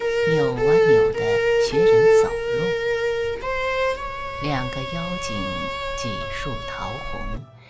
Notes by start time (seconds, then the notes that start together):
0.00 A#4
0.57 A4
1.14 A#4
1.71 A4
2.27 A#4
3.41 C5
3.95 C#5